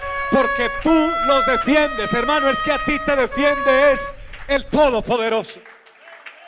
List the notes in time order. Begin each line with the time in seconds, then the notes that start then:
0.00 C#5
0.86 E5
1.65 D#5
3.30 C#5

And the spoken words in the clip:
porque tú los defiendes. Hermano, es que a ti te defiende es el Todopoderoso.